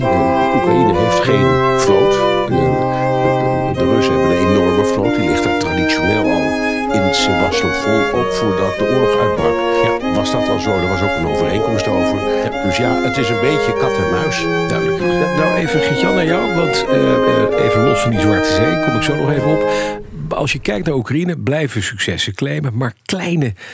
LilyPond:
<<
  \new Staff \with { instrumentName = "violin" } { \time 4/4 \tempo 4 = 96 c''4. d''8 e''4 d''4 | c''2 dis''2 | f''4 g''4 gis''4 f''4 | fis''8 f''8 dis''2 cis''4 |
dis''4 f''4 dis''2 | f''2 g''2 | gis''4 fis''4 f''4 dis''4 | f''4 g''2 c''4 | }
  \new Staff \with { instrumentName = "flute" } { \time 4/4 g'4 a'8 b'8 c''4 b'4 | g'2 c''2 | ais'2 gis'2 | cis''2 c''4 ais'4 |
gis'1~ | gis'4 cis''2. | c''4 ais'4 gis'8 ais'8 c''4 | d''4 dis''4. ais'8 gis'4 | }
  \new Staff \with { instrumentName = "horn" } { \time 4/4 e'4 f'4 g'4. f'8 | dis'2 g'4 gis'4 | f'4 dis'2 cis'8 dis'8 | cis'4 ais'4 gis'4 f'4 |
dis'4 cis'4 c'8 cis'8 dis'8 c'8 | cis'8 f'8 ais'2 gis'8 g'8 | f'8 dis'8 cis'8 dis'8 f'8 fis'8 gis'4~ | gis'4 ais'4 dis'2 | }
  \new Staff \with { instrumentName = "tuba" } { \time 4/4 c'4 f4 c4 g4 | c2 c'2 | d'4 dis'4 c'4 cis'8 c'8 | ais8 gis8 fis4 gis4 ais4 |
c'4 cis'4 gis8 ais8 c'8 gis8 | cis'8 c'8 ais8 gis8 g8 f8 e4 | f4 ais8 c'8 cis'4 c'4 | ais8 gis8 dis'4 dis4 gis4 | }
>>